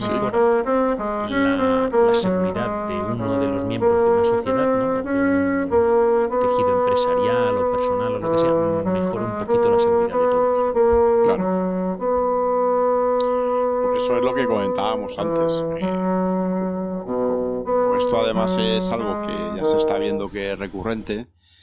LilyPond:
\new Staff \with { instrumentName = "bassoon" } { \time 4/4 \tempo 4 = 95 gis8 ais8 c'8 gis8 cis'8 c'8 ais8 fis8 | gis4 cis4 ais4 c'4 | cis'4 ais4 b2~ | b4 e4 fis8 gis8 ais4 |
b4 ais4 fis4 b4~ | b1 | e4 fis2 b,4 | b4 fis4 gis4 dis4 | }